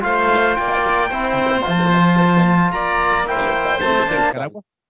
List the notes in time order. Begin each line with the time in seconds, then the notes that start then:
0.00 A3 F4 C5 F5
0.55 A#3 D5 G5
1.09 C4 E4 C5
1.62 F3 F4
1.69 A5
2.72 A#3 D5 A#5
3.25 E4 C5 G5
3.80 A3 C4 A5
4.06 A#3 D4